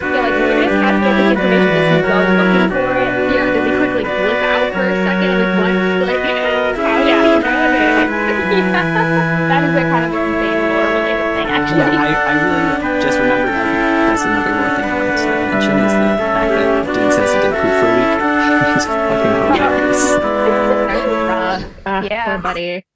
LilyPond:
<<
  \new Staff \with { instrumentName = "clarinet" } { \time 4/4 \tempo 4 = 89 b'4. cis''8 d''4 cis''4 | b'2 d''4 cis''4~ | cis''4 dis''4 e''4 fis''4 | gis''2. e''4~ |
e''4 fis''2 g''4~ | g''4 fis''2 e''4~ | e''4 d''4 e''4 fis''4 | e''4 d''2 cis''4 | }
  \new Staff \with { instrumentName = "trumpet" } { \time 4/4 fis'4 g'4 b'4 ais'4 | fis'2 b'4 ais'4~ | ais'4 b'8 ais'8 gis'4 b'4~ | b'2. cis''4~ |
cis''4 a'2 b'4 | a'2 b'2 | a'8 g'8 fis'8 b'8 a'2~ | a'8 g'8 fis'4 e'2 | }
  \new Staff \with { instrumentName = "cello" } { \time 4/4 d'4. e'8 fis'4. e'8 | d'2 fis'2~ | fis'2 e'4 dis'4 | e'1~ |
e'4 d'2. | e'4 d'2. | cis'4 d'8 g'8 fis'8 e'8 d'4 | cis'4 d'4 b4 a4 | }
  \new Staff \with { instrumentName = "cello" } { \time 4/4 b8 a8 g4 fis8 e8 fis4 | b,2 b4 fis4~ | fis4 b4 cis'4 b8 a8 | gis8 fis8 e2 a4~ |
a4 d4 d'8 cis'8 b4 | cis'4 d'8 cis'8 b8 a8 g4 | a4 b4 cis'4 d'4 | a4 b4 gis4 a4 | }
>>